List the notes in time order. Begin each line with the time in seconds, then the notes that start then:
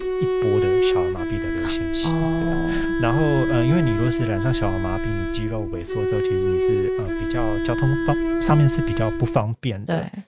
0.00 F#4
1.16 E4
5.87 F#4
7.06 E4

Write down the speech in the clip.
一波的小儿麻痹的流行期，哦、对啊，然后呃，因为你若是染上小儿麻痹，你肌肉萎缩之后，其实你是呃比较交通方上面是比较不方便的，